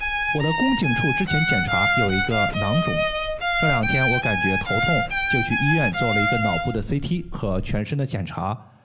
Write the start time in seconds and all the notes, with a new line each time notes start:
0.00 G#5
0.39 A#5
0.83 G#5
1.26 F#5
1.67 F5
2.09 F#5
2.31 F5
2.53 D#5
3.40 F5
3.82 G5
4.22 G#5
4.65 F5
5.10 G5
5.50 G#5
5.93 F5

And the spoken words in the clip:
我的宫颈处之前检查有一个囊肿，这两天我感觉头痛，就去医院做了一个脑部的 CT 和全身的检查，